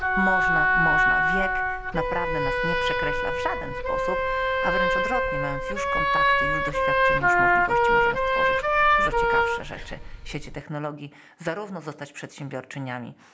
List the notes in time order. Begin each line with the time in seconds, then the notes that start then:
0.00 F#4
1.94 B4
3.83 C5
5.74 C#5
6.73 C5
7.21 F4
7.68 A#4
8.14 C5
8.62 D5
9.12 A#4